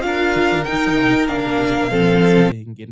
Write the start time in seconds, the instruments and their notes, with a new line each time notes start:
0.00 cello D4, viola F4, violin A#4 F5
0.64 cello D#4, viola D#4, violin G5
1.27 cello A#3, viola D4, violin F5
1.89 cello F3, viola C4, violin A4